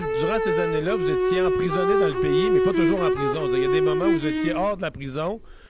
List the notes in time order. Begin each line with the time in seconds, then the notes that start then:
0.00 A4
0.86 F#4
1.69 G4
2.13 F#4
2.73 E4
2.97 F#4
3.16 G#4
3.39 F#4
4.03 E4
4.20 D#4